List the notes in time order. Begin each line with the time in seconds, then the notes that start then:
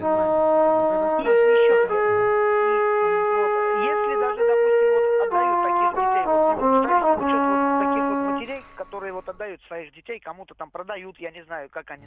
0.00 D#4
1.24 A#4
1.88 G#4
4.37 A#4
5.31 F4
5.95 F#4
6.25 D#4
6.59 C4
6.87 F4
7.02 D#4
7.19 C#4